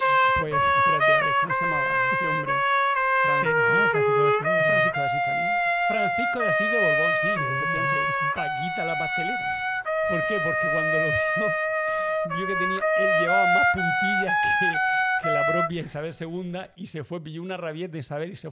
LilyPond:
\new Staff \with { instrumentName = "trumpet" } { \time 4/4 \tempo 4 = 122 c''4 cis''4 dis''8 cis''8 c''4~ | c''4 cis''4 c''4 ais'4 | gis'4 dis''4 f''2~ | f''4 dis''2 cis''4~ |
cis''4 fis''2. | dis''1~ | dis''4 cis''4 dis''4 f''4 | fis''4 gis''4 fis''4 e''4 | }